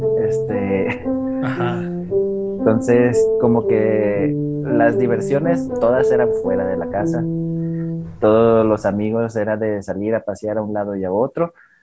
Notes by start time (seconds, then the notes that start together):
0.00 A3
0.48 B3
1.04 C4
1.55 F3
2.09 G3
2.58 C4
3.11 A3
3.62 G3
4.15 D3
4.67 D4
4.91 G3
5.42 C4
5.69 B3
5.96 A3
6.43 B3
6.99 E3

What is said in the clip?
Este, Ajá. entonces, como que las diversiones todas eran fuera de la casa. Todos los amigos era de salir a pasear a un lado y a otro.